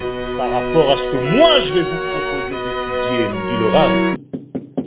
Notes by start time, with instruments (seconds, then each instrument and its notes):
0.00 cello B2, viola F#4, violin B4 D#5
0.81 cello B3
1.24 violin E5
1.67 cello A#3, violin C#5 F#5
2.49 cello B3, violin B4 D#5
3.31 cello F#3, violin A#4 C#5
3.78 viola E4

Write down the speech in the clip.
par rapport à ce que moi je vais vous proposer d'étudier, nous dit le Rav,